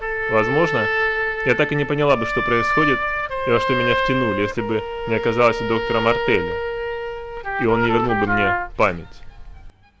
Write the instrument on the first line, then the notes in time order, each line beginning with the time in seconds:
oboe
0.00 A4
2.08 D5
3.29 C5
4.56 A#4
7.44 G4
7.67 A#4
7.88 A4
8.08 G4
8.26 F4